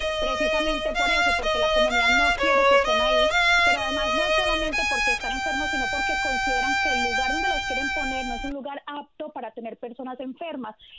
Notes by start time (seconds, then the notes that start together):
0.00 D#5
0.94 F5
1.42 D#5
1.90 F5
2.38 C#5
2.84 D#5
3.30 F5
3.77 D#5
4.72 G#5
5.20 G5